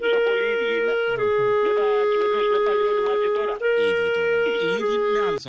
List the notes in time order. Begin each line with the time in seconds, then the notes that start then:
0.00 A#4
1.17 G#4
3.59 A#4
4.79 G#4